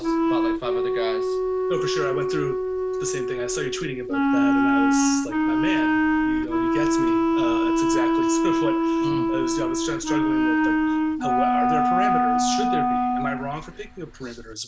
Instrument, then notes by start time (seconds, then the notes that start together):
clarinet
0.00 E4
0.58 F#4
4.09 C#4
5.27 D#4
6.48 E4
10.03 D#4
11.18 B3